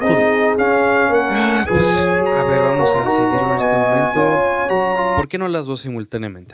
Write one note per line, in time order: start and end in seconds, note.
0.00 0.56 C4
0.00 0.58 D#4
0.00 1.09 G#4
0.00 0.55 D#5
0.57 1.08 C#4
0.57 1.66 C#4
0.57 1.13 F5
1.08 1.64 A#3
1.08 1.64 A#4
1.08 1.66 F#5
1.66 2.18 F3
1.66 2.76 G#4
1.66 1.93 B4
1.66 2.21 G#5
1.93 3.03 C#5
2.18 2.73 F#3
2.25 3.60 A#5
2.78 3.03 A#3
2.78 2.92 F#4
2.93 3.05 F4
3.03 3.31 D#4
3.03 4.14 F#4
3.03 3.30 A#4
3.30 3.58 C#4
3.30 3.43 B4
3.46 3.58 C#5
3.58 4.13 B3
3.58 4.13 D#5
3.58 4.69 G#5
4.14 4.69 C#4
4.14 4.68 F4
4.14 5.23 C#5
4.68 5.23 F#3
4.68 4.96 F#4
4.68 5.23 A#5
4.96 5.23 F4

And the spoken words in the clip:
Tú dime. Ah, pues, a ver, vamos a decidirlo en este momento. ¿Por qué no las dos simultáneamente?